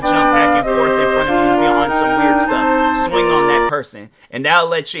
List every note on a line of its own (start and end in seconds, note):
0.00 0.62 B3
0.00 0.63 D4
0.00 0.63 D5
0.00 0.32 G5
0.32 0.62 F5
0.62 1.24 C4
0.62 1.26 G4
0.62 1.56 C5
0.62 1.24 D#5
1.26 1.87 D4
1.26 1.84 F4
1.26 1.88 F5
1.56 2.47 A#4
1.84 3.08 D#4
1.84 2.16 D#4
1.84 2.46 G5
2.16 2.47 D4
2.46 3.10 C4
2.46 3.09 C5
2.46 3.08 A5
3.09 3.69 A#3
3.09 3.69 F4
3.09 3.69 D5
3.09 3.69 A#5